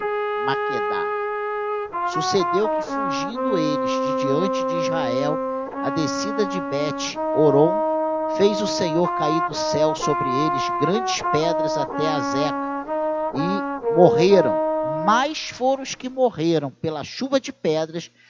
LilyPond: \new Staff \with { instrumentName = "trombone" } { \time 4/4 \tempo 4 = 126 gis'1 | f'8 fis'8 f'8 dis'8 cis'4 c'4~ | c'1 | cis'2. dis'4~ |
dis'2. f'4 | dis'4 f'2 fis'8 f'8 | dis'4 cis'2 dis'4 | cis'4 ais4 dis'2 | }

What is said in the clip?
Maquedá. Sucedeu que, fugindo eles de diante de Israel, a descida de Bet Oron fez o Senhor cair do céu sobre eles grandes pedras até a Zeca, e morreram. Mais foram os que morreram pela chuva de pedras